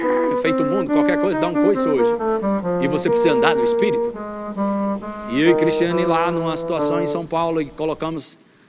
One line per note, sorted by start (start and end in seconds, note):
0.00 0.42 B3
0.42 0.86 C4
0.86 1.30 D4
1.31 1.52 D#4
1.52 1.74 D4
1.74 1.95 C4
1.96 2.17 A#3
2.17 2.39 A3
2.41 2.62 G3
2.62 3.05 F3
3.05 4.13 A#3
4.13 4.55 G#3
4.55 4.98 G3
5.00 5.43 G#3
5.43 5.87 D#3
5.88 6.75 E3
6.75 7.18 D3